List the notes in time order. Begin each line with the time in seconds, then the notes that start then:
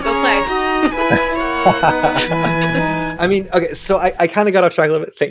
0.00 C#4 G#4 C#5 A#5
0.44 D#4 F#4 D#5
0.90 E4 B4 G#5
1.35 A#3 C#5 F#5
1.81 B3 D#4 B4
2.27 E3 E4 G#5
2.73 D#4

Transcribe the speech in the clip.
Go play. I mean, okay, so I, I kind of got off track a little bit.